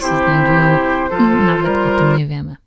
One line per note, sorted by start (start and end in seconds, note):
0.00 1.10 C3
0.00 1.09 E4
0.00 1.10 G4
0.00 2.18 C5
1.10 1.65 F3
1.10 2.18 F4
1.10 1.63 A4
1.63 2.18 G3
1.63 2.18 A#4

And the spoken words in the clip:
się znajdują i nawet o tym nie wiemy.